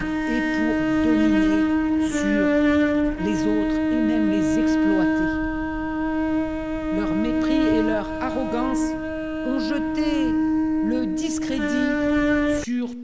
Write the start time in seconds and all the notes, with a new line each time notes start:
0.00 D#4
2.11 D4
3.17 D#4
11.57 D4